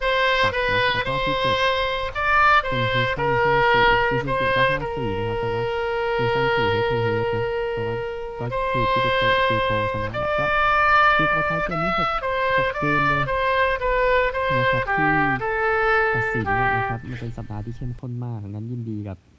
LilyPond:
\new Staff \with { instrumentName = "oboe" } { \time 4/4 \tempo 4 = 113 c''4 b'4 c''2 | d''4 c''4 ais'2 | c''4 ais'2.~ | ais'1 |
c''2. d''4~ | d''2 e''4 c''4 | d''4 c''4 b'4 c''4 | g'4 a'2 g'4 | }